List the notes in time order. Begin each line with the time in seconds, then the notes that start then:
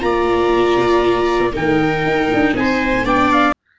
0.00 A#3 F4 D5 A#5
1.52 D#3 D#4 A#4 G5
2.06 D#4
2.33 D4
2.55 C4 C5 G#5
3.04 B3 D4 D5 G5
3.32 F5